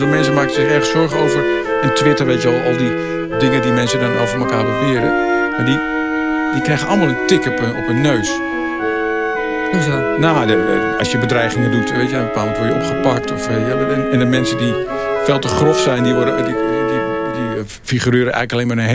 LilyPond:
<<
  \new Staff \with { instrumentName = "clarinet" } { \time 4/4 \tempo 4 = 109 c''2 d''4 c''4 | b'2 c''4 d''4 | dis''4 f''4 fis''2~ | fis''2 gis''2 |
fis''2 e''8 fis''4.~ | fis''4 gis''4 e''2 | dis''2 cis''4 e''4 | dis''4 e''4 cis''2 | }
  \new Staff \with { instrumentName = "trumpet" } { \time 4/4 g'4 a'4 b'4 a'4 | gis'2 a'4 b'4 | c''4 ais'2. | b'2. cis''4~ |
cis''4 b'2 cis''4 | b'8 a'8 gis'2.~ | gis'2. cis''8 b'8 | a'4 b'4 a'2 | }
  \new Staff \with { instrumentName = "viola" } { \time 4/4 e'2 f'4 e'4~ | e'2. g'4~ | g'4 f'4 dis'2~ | dis'8 e'8 fis'8 dis'8 e'2~ |
e'4 dis'4 e'2 | dis'2. cis'4 | c'2 e'8 fis'8 gis'4 | fis'4 e'2. | }
  \new Staff \with { instrumentName = "tuba" } { \time 4/4 c'4 a4 gis4 a4 | e2 a4 g4 | c'4 d'4 dis'2 | b8 cis'8 dis'8 b8 e'8 dis'8 cis'8 b8 |
a2 gis4 a4 | b4 c'4 cis'4 e8 fis8 | gis2 cis4 cis'4 | fis4 gis4 a2 | }
>>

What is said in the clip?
dat mensen maken zich erg zorgen over... en Twitter, weet je al, al die dingen die mensen dan over elkaar beweren. Maar die, die krijgen allemaal een tik op, hun- op hun neus. Hoezo? Nou, de- als je bedreigingen doet, weet je, een bepaald moment word je opgepakt. Of, eh, ja, en, de mensen die veel te grof zijn, die, worden, die, die, die eh, figureren eigenlijk alleen maar in